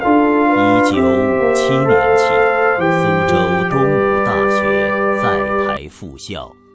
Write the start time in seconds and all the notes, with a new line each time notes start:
0.00 D4 F4 A4 F5
0.48 B4
0.92 C4 G4 C5 E5
1.39 A#3
1.84 A3 A4 F5
2.77 E3 G4 G5
3.27 F3
3.70 G3 B4 D5